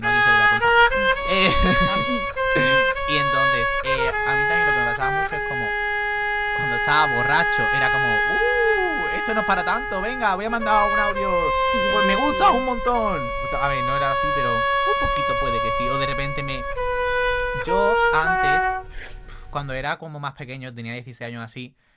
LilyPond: \new Staff \with { instrumentName = "oboe" } { \time 4/4 \tempo 4 = 102 gis'4 ais'8 c''8 cis''2 | c''4 cis''4. c''16 ais'16 gis'4~ | gis'8 g'8 gis'2.~ | gis'1~ |
gis'2 cis''4 c''4~ | c''2 cis''2~ | cis''1~ | cis''8 b'4. ais'4 fis'4 | }